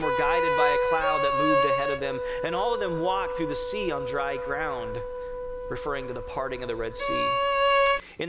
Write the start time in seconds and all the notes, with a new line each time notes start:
0.00 B4
1.00 C#5
2.00 B4
7.00 C#5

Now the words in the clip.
were guided by a cloud that moved ahead of them, and all of them walked through the sea on dry ground, referring to the parting of the Red Sea. In